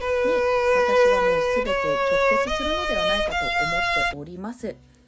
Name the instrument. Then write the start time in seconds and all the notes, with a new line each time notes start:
violin
0.00 B4
1.65 C#5
2.47 D#5
3.31 F5